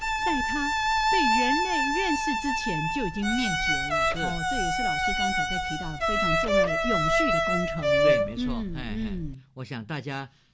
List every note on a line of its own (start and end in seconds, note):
0.00 3.22 A5
3.22 3.90 F#5
3.90 4.13 E5
4.16 6.00 F#5
6.00 6.46 E5
6.47 6.67 D5
6.67 7.82 E5
7.82 8.28 D5